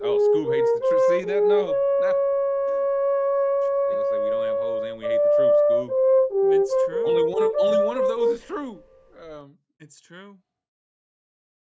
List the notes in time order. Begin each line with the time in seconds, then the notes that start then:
0.00 G#4
0.44 A#4
0.80 C5
1.22 G#4
1.65 C#5
5.02 D5
5.88 C5
6.30 G4
6.69 C5
6.92 A#4
7.33 A4
7.53 D5
7.94 C5
8.17 A#4